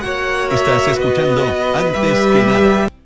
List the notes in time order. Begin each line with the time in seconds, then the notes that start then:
0.00 A#3 F#4 C#5 F#5
0.50 E5
0.95 B3 B4 D#5
1.92 G3 G4 E5